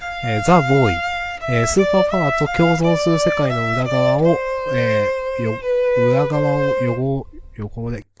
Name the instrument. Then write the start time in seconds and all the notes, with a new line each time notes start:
violin
0.00 F5
1.40 E5
1.78 D5
2.10 E5
2.45 F5
2.84 D5
3.49 E5
3.85 D5
4.24 C5
5.62 B4
6.32 C5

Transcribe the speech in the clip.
えーザ・ボーイ、えースーパーパワーと共存する世界の裏側を、えーよ、裏側を汚、汚れ、